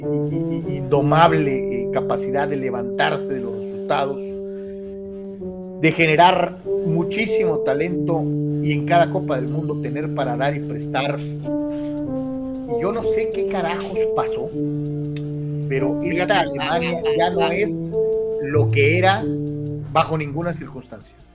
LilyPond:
\new Staff \with { instrumentName = "tuba" } { \time 4/4 \tempo 4 = 97 d8 e8 fis8 d8 g2~ | g1~ | g8. fis2 g4 a16~ | a8. d2.~ d16~ |
d2~ d8 d'4 c'8~ | c'8 ais8 a8 g4 a4 d8~ | d4. d'4 cis'8 b8 a8 | g8 e8 a4 a,4 d4 | }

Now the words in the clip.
indomable eh, capacidad de levantarse de los resultados, de generar muchísimo talento y en cada Copa del Mundo tener para dar y prestar. Y yo no sé qué carajos pasó, pero esta Alemania ya no es lo que era bajo ninguna circunstancia.